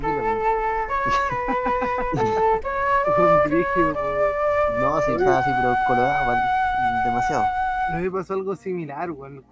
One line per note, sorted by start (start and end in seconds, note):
0.02 0.89 A4
0.89 1.29 C#5
1.29 2.16 B4
2.16 2.60 A4
2.63 3.04 C#5
3.04 3.47 D5
3.50 3.93 C#5
3.94 5.18 D5
5.18 8.00 F#5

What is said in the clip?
Aquiles, weón. un brígido, po, weón. No, sí, Oye. estaba así, pero colorado, demasiado. A mí me pasó algo similar, weón.